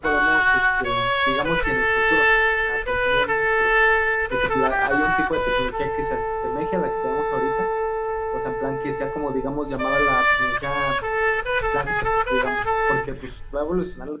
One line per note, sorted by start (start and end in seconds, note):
0.03 0.83 F#4
0.83 1.44 C#5
1.44 1.63 B4
1.63 2.85 A4
2.86 3.27 B4
3.27 4.29 A4
4.30 4.49 B4
4.49 4.69 A4
4.70 4.89 G4
4.89 5.30 F#4
5.32 5.72 B4
5.72 9.78 A4
9.78 10.60 D5
10.62 11.02 C#5
11.02 11.42 A4
11.45 11.62 B4
11.62 11.82 A4
11.86 12.03 G#4
12.03 12.24 A4
12.26 12.45 B4
12.45 12.65 G#4
12.65 13.06 A4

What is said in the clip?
podemos, este, digamos, si en el futuro, pensando ya en el futuro, de que haya un tipo de tecnología que se asemeje a la que tenemos ahorita, o sea, en plan que sea como, digamos, llamada la tecnología clásica, digamos, porque pues va a evolucionar la